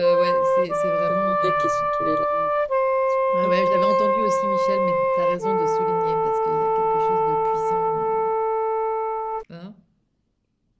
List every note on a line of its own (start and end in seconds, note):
0.00 0.67 C5
0.68 2.68 D5
2.68 5.38 C5
5.38 9.43 A4